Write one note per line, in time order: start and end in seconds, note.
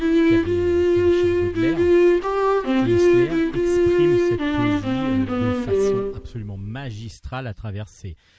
0.00 0.43 E4
0.45 1.54 F4
1.55 1.76 E4
1.76 2.20 F4
2.23 2.64 G4
2.64 2.86 C4
2.86 3.29 F4
3.29 3.51 E4
3.54 4.38 F4
4.38 4.81 D4
4.82 5.25 C4
5.27 5.67 B3
5.67 6.11 G3